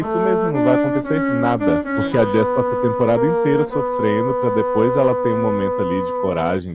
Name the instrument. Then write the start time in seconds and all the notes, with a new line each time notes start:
bassoon
0.00 A3
0.52 D4
1.03 C#4
1.59 D4
1.84 C#4
2.11 B3
3.14 A#3
3.69 B3